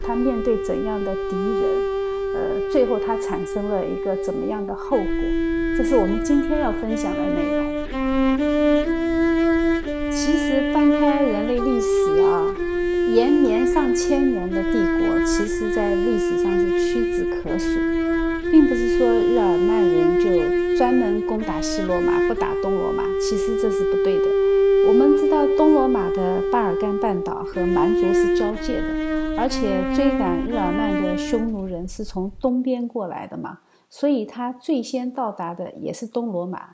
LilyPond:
\new Staff \with { instrumentName = "viola" } { \time 4/4 \tempo 4 = 61 g'1~ | g'4 e'2 d'4 | c'8 d'8 e'4 d'4.~ d'16 g'16~ | g'8. f'2 e'4 f'16~ |
f'4.~ f'16 e'4 f'4~ f'16~ | f'4.~ f'16 dis'8 f'8 g'4~ g'16~ | g'1 | f'4 dis'4 c'4 d'4 | }